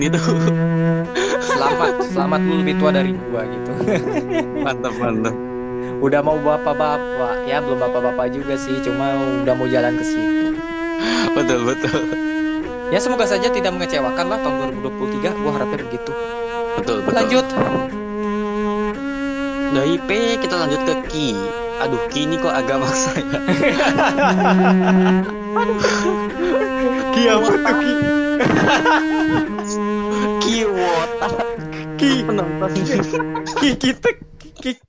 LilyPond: \new Staff \with { instrumentName = "cello" } { \time 4/4 \tempo 4 = 57 e4 b4 fis4 b,4~ | b,2 b2 | cis'4 dis'4 e'4 dis'4 | b4 c'4 gis4 ais4 |
c'4 gis4 cis'4 c'4 | ais4 c'4 cis'4 fis4 | gis4 c'4 d'4 dis'4 | gis4 ais4 dis2 | }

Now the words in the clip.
gitu. Selamat, selamat lu lebih tua dari gua gitu. Mantap, mantap. Udah mau bapak-bapak, ya belum bapak-bapak juga sih, cuma udah mau jalan ke situ. Betul, betul. Ya semoga saja tidak mengecewakan lah tahun 2023, gua harapnya begitu. Betul, betul. Lanjut. Dari P kita lanjut ke Ki. Aduh, Ki ini kok agak maksa ya. Ki apa tuh Ki? Kiwota Ki, penonton. Ki kita Ki